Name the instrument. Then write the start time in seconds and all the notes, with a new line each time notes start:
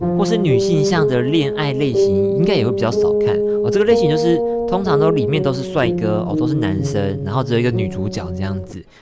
tuba
0.00 F3
0.47 G3
0.95 G#3
1.92 G3
2.91 G#3
3.88 A#3
4.83 G#3
5.32 F#3
5.82 F3
6.28 D#3
6.77 C#3
7.73 F#3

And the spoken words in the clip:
或是女性向的恋爱类型，应该也会比较少看哦。这个类型就是通常都里面都是帅哥哦，都是男生，然后只有一个女主角这样子。